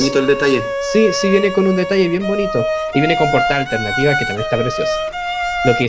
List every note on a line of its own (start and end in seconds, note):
0.00 2.20 C#5
2.21 2.92 D#5
2.92 3.65 F5
3.66 4.36 F#5
4.36 5.10 D#5
5.12 5.85 F5